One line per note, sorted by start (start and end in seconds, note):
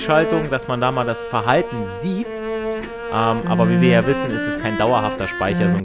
0.00 0.45 A3
0.45 2.23 A#3
2.23 2.83 A3
2.85 3.43 A#3
3.43 4.02 F3
4.02 4.30 C4
4.30 4.59 D4
4.59 4.88 E4
4.89 5.19 C4
5.21 5.49 F4
5.49 5.78 F3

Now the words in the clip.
Schaltung, dass man da mal das Verhalten sieht ähm, aber wie wir ja wissen, ist es kein dauerhafter Speicher, so ein